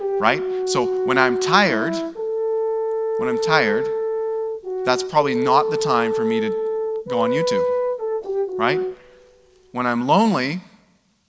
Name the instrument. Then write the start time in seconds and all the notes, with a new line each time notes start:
horn
0.00 G4
0.26 F#4
1.65 E4
2.15 A4
4.63 F#4
5.16 A4
7.06 B4
7.99 A4
8.24 G4
8.48 F#4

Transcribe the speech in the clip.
right? So, when I'm tired, when I'm tired, that's probably not the time for me to go on YouTube, right? When I'm lonely,